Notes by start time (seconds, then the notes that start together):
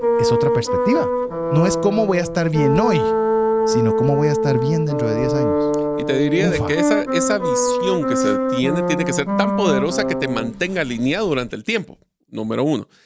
0.00 A#3
0.64 B3
1.29 E3
2.52 A3
4.86 D3
6.73 D4
7.05 C4
7.38 B3
7.99 C4
8.62 F3
9.25 G3
9.86 C3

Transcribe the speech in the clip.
Es otra perspectiva. No es cómo voy a estar bien hoy, sino cómo voy a estar bien dentro de 10 años. Y te diría de que esa, esa visión que se tiene tiene que ser tan poderosa que te mantenga alineado durante el tiempo, número uno.